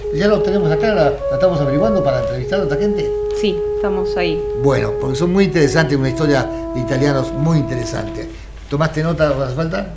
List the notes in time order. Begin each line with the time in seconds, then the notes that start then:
0.00 G#4
1.18 C#5
2.39 G#4
5.36 F#4
5.96 E4